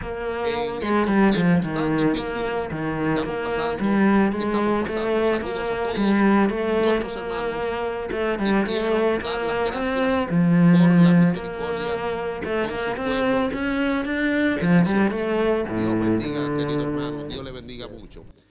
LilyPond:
\new Staff \with { instrumentName = "cello" } { \time 4/4 \tempo 4 = 111 ais4. gis8 g8 f8 dis4 | ais4 dis4 ais4 g4 | gis4 a4 ais4 g4 | a4 ais2 a8 g8 |
a4 ais4 c'4 f4~ | f4 ais2 a8 ais8 | c'4 cis'4 d'4 f8 g8 | a4 a,4 d2 | }